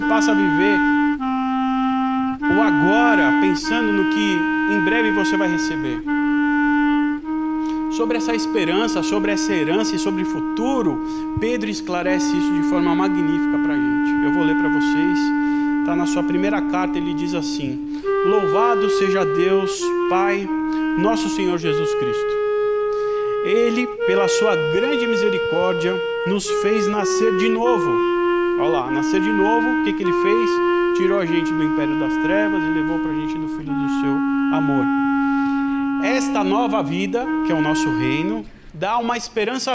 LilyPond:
\new Staff \with { instrumentName = "clarinet" } { \time 4/4 \tempo 4 = 50 d'4 c'4 d'4 dis'4~ | dis'4 d'4 dis'2~ | dis'2 d'2~ | d'2. g'4~ |
g'8 f'8 dis'4 gis'2 | ais'2 gis'8 fis'8 f'4 | dis'4 f'4 dis'2 | cis'2. dis'4 | }